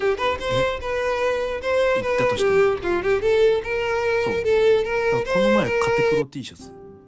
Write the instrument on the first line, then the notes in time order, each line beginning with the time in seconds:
violin
0.00 G4
0.17 B4
0.39 C5
0.80 B4
1.61 C5
2.02 B4
2.38 G4
2.82 F4
3.02 G4
3.21 A4
3.63 A#4
4.44 A4
4.84 A#4
5.25 C5
5.64 A#4